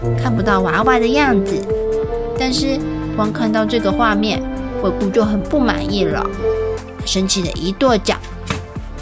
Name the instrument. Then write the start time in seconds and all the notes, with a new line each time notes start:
tuba
0.01 A#2
0.42 A#3
0.82 A3
1.25 G3
1.65 A3
2.08 A#3
2.50 D#3
3.35 D#4
3.84 D4
4.29 C4
4.71 B3
5.11 C#4
5.55 D4
5.95 G3
6.39 A3